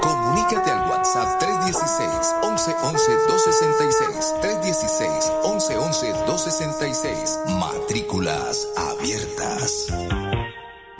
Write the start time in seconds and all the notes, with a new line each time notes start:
0.00 F4
0.54 F#4
1.76 E4
2.93 A4
4.11 D#4
7.64 G#4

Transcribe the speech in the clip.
Comunícate al WhatsApp 316 1111 266 316 1111 266. Matrículas abiertas.